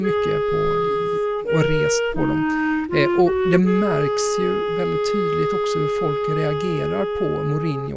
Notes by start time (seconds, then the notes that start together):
0.00 G#4
1.44 A#4
2.14 D#4
2.88 F4
3.23 F#4
3.63 G#4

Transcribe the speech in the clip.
mycket på och rest på dem. Eh, och det märks ju väldigt tydligt också hur folk reagerar på Mourinho